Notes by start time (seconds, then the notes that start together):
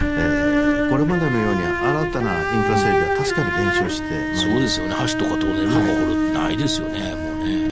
0.00 D4
1.10 F4
2.20 G4
3.29 F4
3.87 D#4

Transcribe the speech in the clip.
えー、これまでのように新たなインフラ整備は確かに減少してま、そうですよね、橋とかトンネルとか掘る、はい、ないですよね、もうね。